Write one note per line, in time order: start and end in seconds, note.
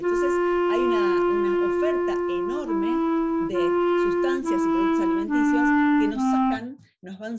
0.00 2.64 F4
2.64 3.51 E4
3.51 4.39 F4
4.42 5.26 E4
5.26 6.12 D4
6.12 6.57 C4